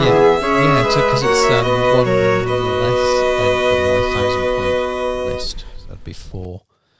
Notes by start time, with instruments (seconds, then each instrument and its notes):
0.00 bassoon E3, clarinet B3, viola G#4, violin E5
0.40 bassoon C#4, clarinet G#4, viola C#5
0.82 bassoon G#3, viola B4
1.21 bassoon A#3, clarinet F#4, viola C#5, violin F#5
1.42 violin E5
1.62 bassoon B3, viola B4, violin D#5
2.04 bassoon F#3, viola A#4, violin C#5
2.45 bassoon B3, viola B4, violin D#5